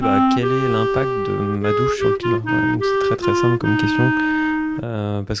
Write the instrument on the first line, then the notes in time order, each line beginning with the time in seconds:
clarinet
0.01 C4
0.40 G4
1.60 G#4
1.98 G4
2.19 F4
2.43 D#4
2.78 G4
3.19 F4
3.61 D#4